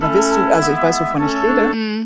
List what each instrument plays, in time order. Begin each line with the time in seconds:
0.00 bassoon A3, clarinet C#4, oboe E4, flute A4
0.57 bassoon G#3, clarinet B3, flute E5
1.15 bassoon A3, clarinet C#4, oboe A4, flute C#5
1.44 clarinet D4